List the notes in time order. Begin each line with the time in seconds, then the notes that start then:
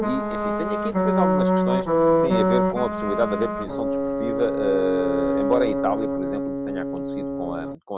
0.00 G#3
0.93 F#3
1.85 E3
2.28 F#3
2.74 G#3
3.67 C#3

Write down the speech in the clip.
E, enfim, tenho aqui depois algumas questões que têm a ver com a possibilidade de haver punição desportiva, uh, embora em Itália, por exemplo, isso tenha acontecido com a, com